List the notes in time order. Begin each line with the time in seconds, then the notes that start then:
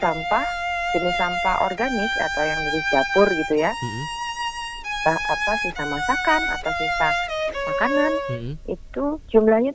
0.00 F5
1.76 G5
3.57 A#5
4.83 G#5
5.75 F#5
6.65 F5
7.28 D#5
7.53 C#5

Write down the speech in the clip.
sampah, jenis sampah organik atau yang dari dapur gitu ya, mm-hmm. apa sisa masakan atau sisa makanan mm-hmm. itu jumlahnya